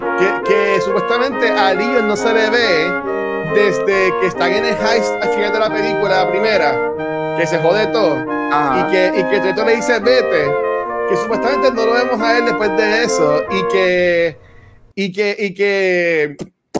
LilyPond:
<<
  \new Staff \with { instrumentName = "trumpet" } { \time 4/4 \tempo 4 = 138 ais'4 c''4 cis''4 dis''4 | f''4 fis''4 f''4 dis''4~ | dis''4 cis''4 dis''4 f''4~ | f''4 g''4 f''2 |
g''2. gis''4 | g''4 gis''4 g''8 f''8 dis''4 | f''8 dis''8 d''4 c''4 dis''4 | f''4 g''4 f''8 dis''8 cis''4 | }
  \new Staff \with { instrumentName = "horn" } { \time 4/4 f'4 c''4. ais'8 gis'4~ | gis'2. ais'4 | c''4 ais'4 g'4 c''4 | ais'8 gis'8 g'4 c''4 ais'4~ |
ais'1~ | ais'4 c''4 d''4 c''4~ | c''4 ais'4 g'4 c''4 | ais'2 c''4 ais'4 | }
  \new Staff \with { instrumentName = "trombone" } { \time 4/4 cis'4 f'2 dis'4 | cis'4 dis'4 cis'2 | c'4 f'4 dis'2 | d'4 dis'2 d'4 |
dis'2. f'4 | dis'2 d'4 g'4 | f'2 dis'8 f'8 g'4 | f'4 dis'4 c'4 f'4 | }
  \new Staff \with { instrumentName = "tuba" } { \time 4/4 ais4 a4 ais4 c'4 | cis'4 c'4 cis'4 g4 | a4 ais4 c'8 ais8 gis4 | ais4 dis4 gis4 ais4 |
dis2 dis'4 d'4 | dis'4 c'4 b4 c'8 ais8 | a4 ais4 c'2 | d'4 dis'4 a4 ais4 | }
>>